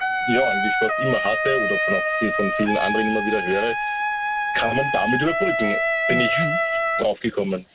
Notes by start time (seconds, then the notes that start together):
0.00 F#5
0.88 D#5
2.65 G#5
5.26 E5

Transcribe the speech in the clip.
ja, eigentlich fast immer hatte oder von, von vielen anderen immer wieder höre, kann man damit überbrücken. Bin ich mhm draufgekommen.